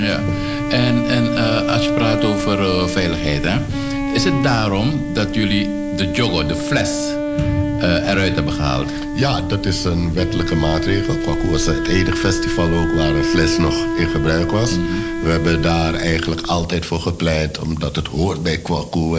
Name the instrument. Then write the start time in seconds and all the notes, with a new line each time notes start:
viola
0.00 D4
3.71 C#4
4.60 D4
10.17 E4